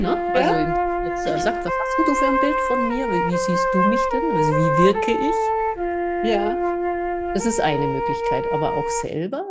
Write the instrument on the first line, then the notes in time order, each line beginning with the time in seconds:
flute
0.02 F4
1.66 C5
2.89 A#4
3.31 C5
4.09 A#4
4.51 C5
4.93 A4
5.75 F4
7.39 A#4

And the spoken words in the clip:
ne? Ja? Also jetzt äh, sagt, was hast du für ein Bild von mir? Wie, wie siehst du mich denn? Also wie wirke ich? Ja. Das ist eine Möglichkeit, aber auch selber,